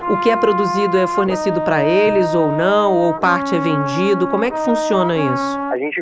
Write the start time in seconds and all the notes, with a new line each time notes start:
0.00 F4
1.29 D#4
3.21 C#4
4.49 D#4
5.14 C#4